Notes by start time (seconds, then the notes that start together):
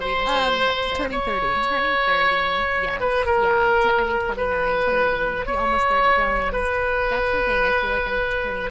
0.00 C5
1.12 C#5
3.00 B4
3.25 A#4
4.36 B4
5.45 C#5
6.52 B4